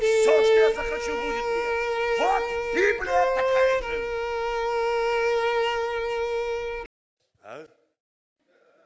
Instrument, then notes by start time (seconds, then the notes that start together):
violin
0.00 A4
0.74 A#4
3.06 C5
3.81 A#4